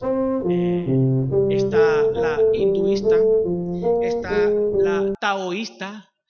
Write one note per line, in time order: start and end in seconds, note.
0.01 0.43 C4
0.43 0.86 F3
0.86 1.29 C3
1.31 1.71 G3
1.71 2.14 A3
2.15 2.35 A#3
2.35 2.56 A3
2.58 3.01 G3
3.03 3.44 A3
3.44 3.82 F3
3.82 4.25 A#3
4.29 4.72 G#3
4.72 5.15 G3